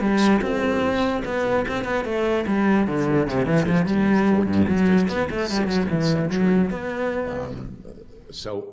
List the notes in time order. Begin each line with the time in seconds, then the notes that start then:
0.00 G3
0.41 C4
1.24 B3
1.68 C4
1.84 B3
2.04 A3
2.46 G3
2.87 D3
3.27 C3
3.45 E3
3.65 F3
3.85 G3
4.46 G2
4.67 F#3
5.08 B3
5.30 A3
5.50 G3
5.67 F#3
5.89 E3
6.29 F#3
6.70 B3